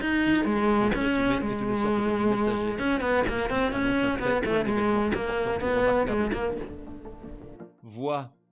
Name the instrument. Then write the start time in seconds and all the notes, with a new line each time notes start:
cello
0.00 D#4
0.45 G#3
0.94 C#4
1.41 G#3
2.78 C#4
3.00 B3
3.28 A#3
3.49 C4
3.72 C#4
4.19 B3
4.45 A3
4.65 G#3
5.14 A#3
5.60 B3
6.07 G#3
6.33 A#3